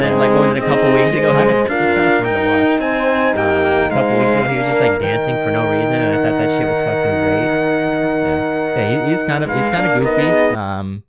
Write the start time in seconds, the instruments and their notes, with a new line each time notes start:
0.00 cello G#3, horn C4 D#4, trumpet G#4
0.56 cello C4, horn D#4 G#4, trumpet D#5
1.09 cello G#3, horn G#4 C5
1.68 cello D4, horn F4 A#4, trumpet F5
2.23 horn D#4, cello D#4, trumpet G5
2.79 cello C4, horn C5, trumpet G#5
3.33 cello A#3, horn G4, trumpet G5
3.90 cello G#3, horn C5, trumpet F5
4.46 cello A#3, horn D4 A#4
5.00 cello D#3, horn D#4, trumpet G5
6.12 trumpet F#5
9.45 cello G#3, horn B4, trumpet F5
9.74 cello A#3, horn D4 A#4
10.02 cello B3, horn D#4, trumpet D#5
10.27 horn G#4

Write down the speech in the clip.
then Yeah. like what was it a couple weeks ago? kind he of was he's kind of fun to watch. Um, a couple weeks ago he was just like dancing for no reason, and I thought that shit was fucking great. Yeah, yeah. He, he's kind of he's kind of goofy. Um,